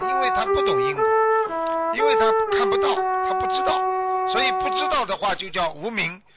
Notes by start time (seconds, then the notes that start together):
0.00 F#4
0.45 G4
0.97 A4
1.48 E4
1.98 A4
2.47 G4
2.95 F#4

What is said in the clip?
因为他不懂因果，因为他看不到，他不知道，所以不知道的话就叫无明。